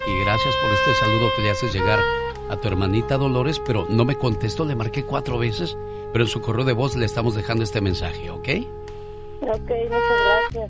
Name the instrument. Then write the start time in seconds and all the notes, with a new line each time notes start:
oboe
0.00 C5
1.76 A#4
2.33 G#4
9.90 A#4